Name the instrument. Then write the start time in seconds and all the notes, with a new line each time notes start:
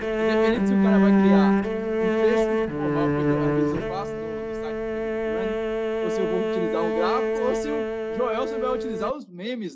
cello
0.00 A3
0.57 G3
1.63 A3
2.67 D3
3.79 A3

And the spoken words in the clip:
independente se o cara vai criar um texto formal, às vezes eu faço no, no site do Pernambuco Running, ou se eu vou utilizar um gráfico, ou se o Joelson vai utilizar os memes